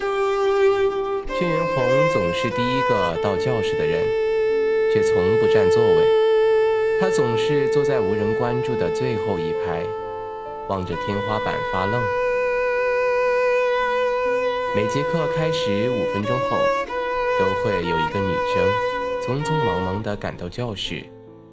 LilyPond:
\new Staff \with { instrumentName = "violin" } { \time 4/4 \tempo 4 = 96 g'2 c''2 | b'4 a'2.~ | a'1~ | a'1~ |
a'4. b'2~ b'8~ | b'1~ | b'2 cis''4 b'4~ | b'8 ais'8 b'2 ais'4 | }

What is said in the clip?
轩辕红总是第一个到教室的人。却从不占座位，他总是坐在无人关注的最后一排，望着天花板发愣。每节课开始五分钟后，都会有一个女生匆匆忙忙地赶到教室，